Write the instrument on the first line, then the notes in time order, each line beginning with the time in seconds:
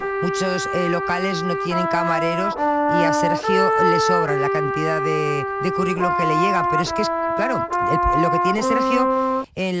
trombone
0.00 G4
1.69 E4
2.56 D4
3.42 A4
4.26 G4
5.99 F4
6.85 E4
7.70 F4
8.59 C4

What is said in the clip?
muchos eh, locales no tienen camareros y a Sergio le sobran la cantidad de, de currículum que le llegan, pero es que es, claro, el- lo que tiene Sergio en